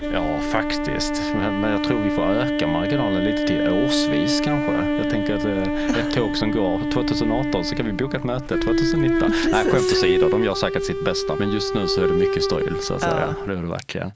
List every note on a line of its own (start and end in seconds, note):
0.00 8.50 D4
8.50 9.49 E4
9.49 10.49 F#4
10.50 13.48 G4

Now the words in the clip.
ja, faktiskt. Men, men jag tror vi får öka marginalen lite till årsvis kanske. Jag tänker att eh, ett tåg som går 2018 så kan vi boka ett möte 2019. Nej, Precis. skämt åsido, de gör säkert sitt bästa. Men just nu så är det mycket strul så att Ja. säga. Det är det verkligen.